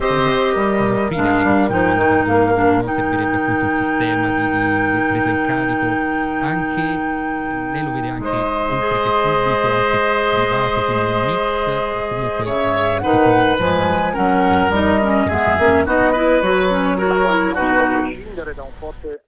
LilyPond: <<
  \new Staff \with { instrumentName = "flute" } { \time 4/4 \tempo 4 = 106 dis''2 f''4 g''4 | f''4 g''2.~ | g''1~ | g''2~ g''8 dis''4.~ |
dis''1~ | dis''2 e''4 fis''4 | gis''4 fis''4 dis''4 e''4 | dis''4 cis''2 b'4 | }
  \new Staff \with { instrumentName = "oboe" } { \time 4/4 c''4 ais'2.~ | ais'1~ | ais'1~ | ais'2~ ais'8 c''4.~ |
c''1~ | c''2 cis''4 b'4~ | b'4 ais'2 gis'4 | fis'8 b'4. ais'4 fis'4 | }
  \new Staff \with { instrumentName = "clarinet" } { \time 4/4 g'2 d'4 dis'4~ | dis'8 d'8 dis'2.~ | dis'1~ | dis'2.~ dis'8 gis'8~ |
gis'1~ | gis'2. dis'4 | gis4 cis'4 dis'8 cis'8 b8 cis'8 | dis'8 e'8 fis'8 cis'8 fis'8 e'8 dis'4 | }
  \new Staff \with { instrumentName = "bassoon" } { \time 4/4 c'4 g4 gis8 g8 f8 dis8 | ais4 dis2.~ | dis1~ | dis2~ dis8 gis4.~ |
gis1~ | gis2 cis4 dis4 | f4 fis4 g4 gis8 ais8 | b4 fis2 b,4 | }
>>